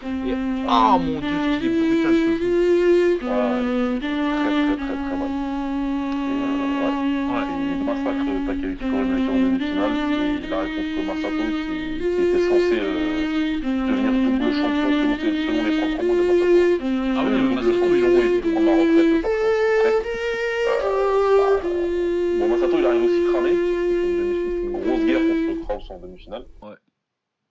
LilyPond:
\new Staff \with { instrumentName = "viola" } { \time 4/4 \tempo 4 = 75 c'4. d'8 e'4 f'4 | b4 d'4 cis'2~ | cis'2. c'4 | d'4 dis'2 f'4 |
dis'4 c'4 d'4 dis'4 | f'4 c'4 f'4 e'4 | a'4 ais'4 g'4 f'4~ | f'2. e'4 | }